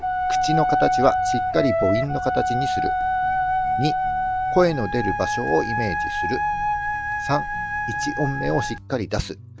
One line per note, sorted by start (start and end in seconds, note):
0.00 1.52 F#5
1.52 2.04 E5
2.07 4.66 F#5
4.66 8.78 G#5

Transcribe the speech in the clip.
口の形はしっかり母音の形にする。2、声の出る場所をイメージする。3、1音目をしっかり出す